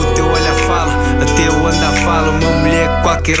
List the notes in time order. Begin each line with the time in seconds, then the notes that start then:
0.00 A#3 F#4 C#5 F#5
0.38 E4
0.80 B3 D4 B4
1.22 A3
1.61 G3
2.00 A#4
2.40 C#4 B4 E5
2.79 B3